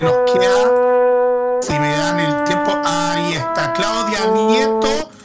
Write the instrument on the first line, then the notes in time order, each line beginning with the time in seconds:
trombone
0.00 B3
1.68 D4
3.36 E4
4.16 A3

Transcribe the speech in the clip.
nos queda. Si me dan el tiempo, ahí está. Claudia Nieto